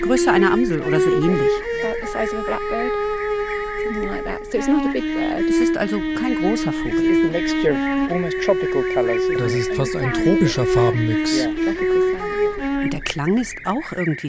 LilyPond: \new Staff \with { instrumentName = "viola" } { \time 4/4 \tempo 4 = 148 f'2 fis'4 gis'4 | ais'4 gis'2.~ | gis'2.~ gis'16 cis'8.~ | cis'16 dis'4 e'4 dis'4.~ dis'16~ |
dis'4 e'4 dis'4 cis'4 | fis'1~ | fis'4 e'4 fis'4 dis'4~ | dis'8 e'8 fis'4 gis'4 cis'4 | }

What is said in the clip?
Größe einer Amsel oder so ähnlich. Es ist also kein großer Vogel. Das ist fast ein tropischer Farbenmix. Und der Klang ist auch irgendwie